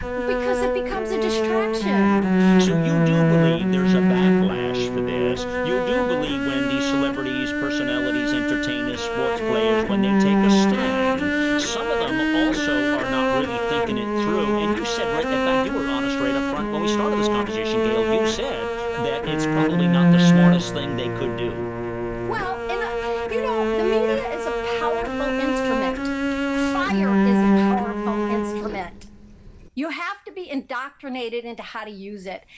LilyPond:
\new Staff \with { instrumentName = "cello" } { \time 4/4 \tempo 4 = 67 b4 a4 g8 fis8 e4 | fis4 b,4 b4 cis'4 | d'2 ais8 a8 g4 | c'8 d'8 ais8 dis'8 d'8 c'8 ais8 gis8~ |
gis8 ais8 c'8 cis'4 gis4 a8~ | a8 ais4 dis8 f4 ais,4~ | ais,4 ais4 a4 ais4 | c'4 cis'4 g4 gis4 | }